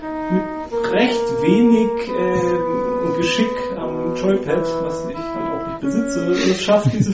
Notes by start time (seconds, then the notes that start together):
0.00 D#4
0.70 A#3
2.05 B3
3.77 B2
4.46 E3
5.12 E4
5.81 C#4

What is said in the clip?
mit recht wenig ähm, Geschick am Joypad, was ich halt auch nicht besitze, es schafft, diese